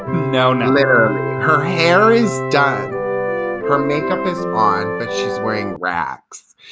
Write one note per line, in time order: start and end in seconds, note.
0.00 2.86 C3
0.00 2.14 E4
0.00 3.24 G4
0.07 2.20 C5
2.20 2.90 C4
2.20 2.91 E5
2.86 3.58 G3
2.86 3.59 B3
2.86 3.62 D5
3.26 3.62 F4
3.59 3.95 A3
3.59 5.02 C4
3.59 4.33 E4
3.59 4.35 C5
3.99 4.34 G3
4.34 5.05 F3
4.34 5.05 A4
4.34 5.76 D5
5.02 5.76 G3
5.02 5.74 B3
5.02 5.40 G4
5.40 5.76 F4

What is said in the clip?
no, no. Literally. Her hair is done. Her makeup is on, but she's wearing rags